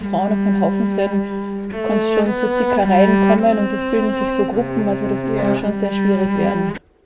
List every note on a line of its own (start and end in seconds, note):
0.00 1.70 G3
1.72 2.26 A3
2.26 2.83 B3
2.83 3.39 G3
3.39 4.52 C4
4.53 5.62 C3
5.62 6.75 G3